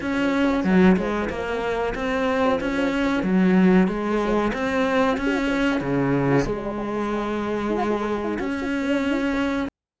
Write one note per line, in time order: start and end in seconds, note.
0.01 0.64 C#4
0.64 0.96 F#3
0.96 1.29 G#3
1.29 1.94 A#3
1.94 2.59 C4
2.60 3.23 C#4
3.23 3.87 F#3
3.87 4.52 G#3
4.53 5.17 C4
5.17 5.80 C#4
5.80 6.45 C#3
6.45 8.38 G#3
8.39 9.68 C#4